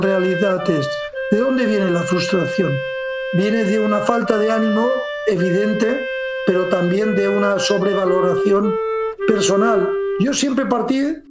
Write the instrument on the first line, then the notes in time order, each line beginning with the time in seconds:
clarinet
0.00 C5
0.57 D5
1.12 C5
4.24 D5
5.35 C5
6.98 B4
7.54 C5
7.80 D5
8.05 G4
8.59 A4
9.18 G4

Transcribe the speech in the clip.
realidad es? ¿De dónde viene la frustración? Viene de una falta de ánimo evidente, pero también de una sobrevaloración personal. Yo siempre partí